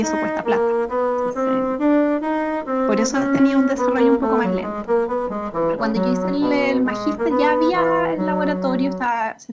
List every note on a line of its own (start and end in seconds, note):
0.02 0.44 D#4
0.44 0.88 A#3
0.88 1.32 B3
1.35 1.78 C4
1.78 2.21 D4
2.21 2.65 D#4
2.65 3.09 C4
3.11 3.76 C#4
3.76 3.95 B3
3.95 4.18 A#3
4.21 4.43 A3
4.43 4.61 F#3
4.61 4.83 G#3
4.87 5.07 A#3
5.07 5.29 B3
5.29 5.51 G#3
5.52 5.75 E3
5.77 5.94 C#3
5.94 6.38 F#3
6.40 6.84 B2
6.84 7.17 G#3
7.18 7.29 A#3
7.29 7.72 B3
7.72 8.16 E3
8.16 9.04 F#3